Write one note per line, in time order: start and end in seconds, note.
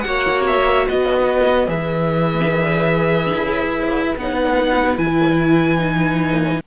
0.00 0.87 A#3
0.00 1.67 F#4
0.00 0.41 F#5
0.07 0.87 C#5
0.46 0.87 E5
0.87 1.67 B3
0.87 6.61 B4
0.87 1.69 D#5
1.67 3.32 E3
1.67 4.13 G#4
1.67 4.15 E5
3.33 4.15 E4
4.16 4.97 B3
4.16 4.96 D#4
4.16 4.97 F#5
4.96 6.61 E3
4.96 5.78 E4
4.96 6.61 G#5
5.78 6.60 D#4